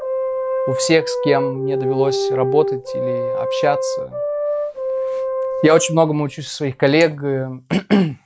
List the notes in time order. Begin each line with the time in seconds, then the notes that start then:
0.00 C5
0.96 B4
1.54 G4
2.84 C5
4.11 D5
4.74 C5